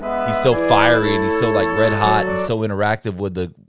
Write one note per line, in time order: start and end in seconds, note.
0.00 0.50 G#3
0.00 0.51 B3
0.00 0.49 B4
0.00 0.50 E5
0.49 0.99 E3
0.49 2.00 E4
0.49 0.99 G#4
0.49 1.00 D5
0.99 1.74 A3
0.99 2.48 A4
0.99 2.24 C#5
1.74 1.99 G#3
2.00 2.48 F#3
2.00 2.48 F#4
2.24 2.48 D5